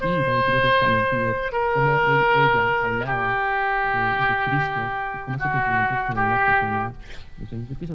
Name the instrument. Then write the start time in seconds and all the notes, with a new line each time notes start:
oboe
0.00 C5
1.52 A#4
3.06 G4
5.39 F#4
6.15 G4